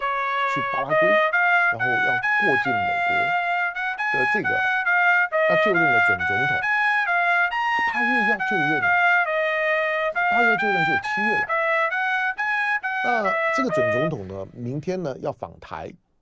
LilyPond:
\new Staff \with { instrumentName = "trumpet" } { \time 4/4 \tempo 4 = 136 cis''2 dis''4 f''4 | fis''4 gis''4 f''2~ | f''8 fis''8 gis''4 fis''4 f''4 | dis''4 f''4 fis''4 gis''4 |
f''4 ais''4 gis''4 fis''4 | f''4 dis''2 f''4 | g''4 gis''4 e''4 fis''4 | gis''4 fis''4 e''4 dis''4 | }